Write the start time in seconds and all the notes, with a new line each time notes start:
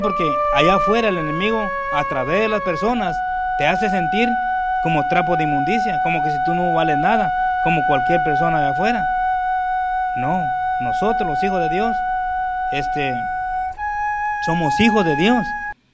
0.00 D5
0.93 C#5
2.92 F#5
13.76 G#5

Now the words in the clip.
Porque allá afuera el enemigo, a través de las personas, te hace sentir como trapo de inmundicia, como que si tú no vales nada, como cualquier persona de afuera. No, nosotros los hijos de Dios, este, somos hijos de Dios.